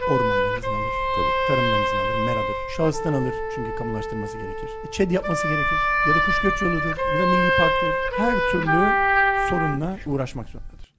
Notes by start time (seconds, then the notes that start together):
0.00 B4
0.62 C5
2.92 A4
5.22 D5
6.97 C5
8.11 B4
8.65 G4